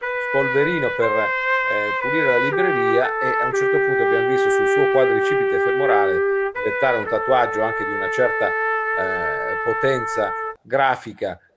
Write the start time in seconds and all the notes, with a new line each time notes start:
0.01 B4
1.01 C5
2.01 B4
2.51 G4
3.03 A4
3.52 G4
6.54 B4
7.06 A4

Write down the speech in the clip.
spolverino per eh, pulire la libreria e a un certo punto abbiamo visto sul suo quadricipite femorale svettare un tatuaggio anche di una certa eh, potenza grafica